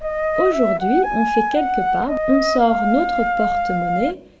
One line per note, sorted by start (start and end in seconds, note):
0.00 0.52 D#5
0.52 0.78 E5
0.79 1.03 F#5
1.03 1.54 G#5
1.54 2.05 F#5
2.07 2.58 D#5
2.58 4.14 F5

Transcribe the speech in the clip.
Aujourd'hui, on fait quelques pas, on sort notre porte-monnaie